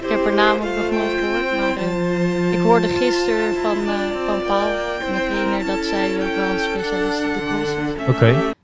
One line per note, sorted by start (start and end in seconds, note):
0.00 0.32 C4
0.00 0.59 E4
0.00 0.60 G4
0.00 0.61 C5
0.33 0.59 A#3
0.59 1.18 A3
0.59 1.50 F4
0.59 3.85 C5
0.59 0.91 F5
0.91 1.77 G5
1.20 1.79 C4
1.50 1.78 E4
1.77 2.93 F3
1.77 5.00 F4
1.77 4.42 A5
2.93 3.52 F4
3.55 3.84 E4
3.85 4.13 D4
3.85 5.00 D5
4.13 4.41 C4
4.41 5.00 A#3
4.41 5.59 G5
5.00 5.62 C4
5.00 6.77 E4
5.00 5.30 C5
5.31 5.61 A#4
5.59 6.79 C#4
5.59 6.18 A5
5.65 8.24 A4
6.20 6.78 G5
6.78 7.37 D4
6.78 7.96 D4
6.78 7.95 F#5
7.37 7.95 D3
7.96 8.53 A3
7.96 8.53 C#4
7.96 8.53 E5
8.24 8.53 G4